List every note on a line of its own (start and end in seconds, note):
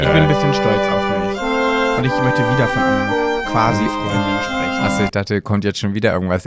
0.00 1.39 G3
0.00 1.36 G4
0.00 1.36 B4
0.00 1.34 D5
1.34 2.04 A3
1.34 2.05 C4
1.34 2.01 C5
1.34 2.02 F5
2.01 2.72 B3
2.01 2.71 D4
2.01 3.38 G4
2.01 4.09 G5
2.71 3.05 C4
2.71 3.08 C4
3.05 3.42 A#3
3.05 3.39 D4
3.43 4.76 G#3
3.43 4.09 D#4
3.43 5.09 C5
4.09 4.43 D4
4.09 5.09 F5
4.44 5.09 C4
4.76 5.09 G3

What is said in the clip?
ich bin ein bisschen stolz auf mich. Und ich möchte wieder von einer Quasi-Freundin sprechen. Achso, ich dachte, kommt jetzt schon wieder irgendwas.